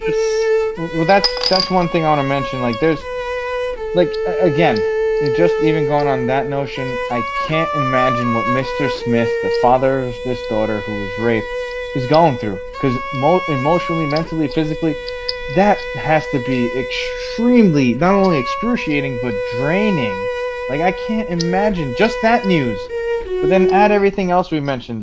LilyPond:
\new Staff \with { instrumentName = "viola" } { \time 4/4 \tempo 4 = 80 a'4 b'4 cis''2 | b'4 a'2.~ | a'4 b'8 cis''8 d''4 cis''8 b'8 | ais'4 b'2.~ |
b'4 cis''2 b'4~ | b'1 | cis''4 b'2.~ | b'8 ais'8 b'4. ais'8 fis'4 | }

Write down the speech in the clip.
just well, that's that's one thing I want to mention. Like, there's like again, just even going on that notion, I can't imagine what Mr. Smith, the father of this daughter who was raped, is going through. Because mo- emotionally, mentally, physically, that has to be extremely not only excruciating but draining. Like, I can't imagine just that news. But then add everything else we mentioned: